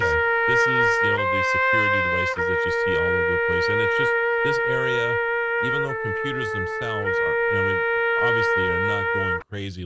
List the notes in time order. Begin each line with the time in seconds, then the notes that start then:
0.00 A#4
1.17 C5
2.37 A#4
5.88 A4
7.04 A#4